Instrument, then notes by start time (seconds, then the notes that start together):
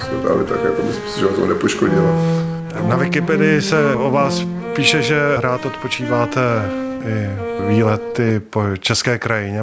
double bass
0.00 C4
0.47 A#3
0.92 G#3
1.85 E3
2.80 F3
3.25 G3
3.71 A3
4.17 F3
4.60 A#3
5.54 D#4
6.00 D4
6.46 C4
7.36 A#3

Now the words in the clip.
si to tak, jako myslím si, že to nepoškodilo. Na Wikipedii se o vás píše, že rád odpočíváte i výlety po české krajině.